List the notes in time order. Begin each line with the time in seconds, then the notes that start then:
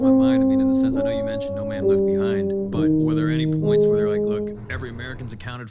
0.00 C4
0.94 C#4
1.81 G3
2.74 D#3
3.61 G#3